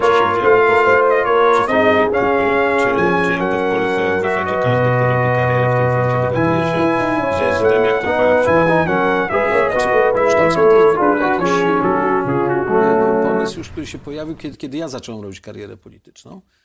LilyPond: <<
  \new Staff \with { instrumentName = "trumpet" } { \time 4/4 \tempo 4 = 142 cis''4 f''4. dis''8 cis''4 | dis''4 f''2 gis''4 | fis''2 e''8 dis''4.~ | dis''2. gis''4~ |
gis''2 fis''2 | gis''4 fis''4 e''4 dis''4 | e''4 cis''4 b'4 cis''4 | a'4 gis'8 fis'2~ fis'8 | }
  \new Staff \with { instrumentName = "horn" } { \time 4/4 ais'4 c''8 ais'8 c''4 ais'4 | gis'1 | ais'2~ ais'8 b'4.~ | b'1~ |
b'4 cis''2 b'4~ | b'4 ais'4 b'8 cis''8 b'4~ | b'4 a'4 gis'8 fis'8 gis'4 | fis'4 f'4 cis'2 | }
  \new Staff \with { instrumentName = "trombone" } { \time 4/4 f'1 | dis'4 cis'2.~ | cis'2 fis'2~ | fis'2. e'4~ |
e'2. dis'4 | e'8 dis'8 cis'4 gis'4 fis'4 | e'2 f'8 fis'8 cis'4~ | cis'2 a2 | }
  \new Staff \with { instrumentName = "tuba" } { \time 4/4 ais4 a2 ais4 | c'4 cis'2 f4 | fis2. b,4~ | b,2. e4 |
e'8 dis'8 cis'8 b8 a4 b4 | e4 fis4 gis8 ais8 b8 a8 | gis8 e8 a4 d'4 f4 | fis4 cis4 fis2 | }
>>